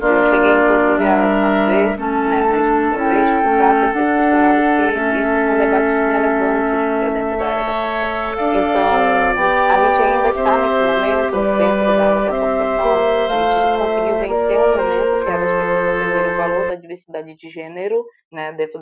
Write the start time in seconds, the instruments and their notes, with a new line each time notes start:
0.00 bassoon A#3, clarinet D4, oboe F4, flute D5
0.98 bassoon G3, oboe A#4, flute E5
1.97 bassoon A3, clarinet C#4, oboe A4, flute A5
2.48 clarinet D4
2.92 bassoon C#4, clarinet E4
2.99 flute G5
3.43 bassoon A3, clarinet C#4
3.93 bassoon D4, clarinet D4, flute F#5
4.92 bassoon A3, clarinet C#4, flute E5
7.37 clarinet A4, oboe C#5
8.35 bassoon D4, oboe D5, flute F5
8.89 bassoon C4
9.35 bassoon B3, clarinet G4, flute G5
10.33 bassoon C4, oboe C5, flute E5
11.32 bassoon G3, oboe B4, flute D5
12.28 bassoon C4, oboe C5, flute E5
12.82 bassoon A#3
13.27 bassoon A3, clarinet F4, flute F5
13.77 flute E5
14.27 bassoon A#3, oboe A#4, flute D5
14.77 flute C5
15.24 bassoon F3, oboe A4